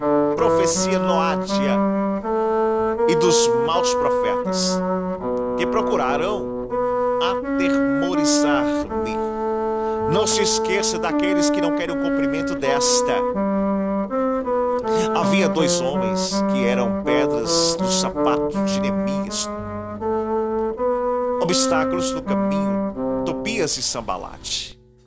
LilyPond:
\new Staff \with { instrumentName = "bassoon" } { \time 4/4 \tempo 4 = 81 d8 e8 fis4 g4 a4 | ais4 b4 fis4 b,4~ | b,4 b4 cis'4 d'4 | a2. d'4 |
cis'4 b4 g4 c'8 b8 | a8 g8 f8 fis8 g4 d8 e8 | fis8 d8 g4 gis4 a4 | b4 c'4 g4 c4 | }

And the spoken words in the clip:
profecia Noádia e dos maus profetas, que procuraram atermorizar-me. Não se esqueça daqueles que não querem o cumprimento desta. Havia dois homens que eram pedras no sapato de Neemias, obstáculos no caminho, Tobias e Sambalate.